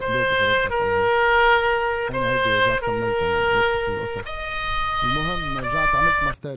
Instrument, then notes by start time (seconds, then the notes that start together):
oboe
0.00 C5
0.69 A#4
2.12 C5
2.81 A#4
4.25 D#5
5.62 D5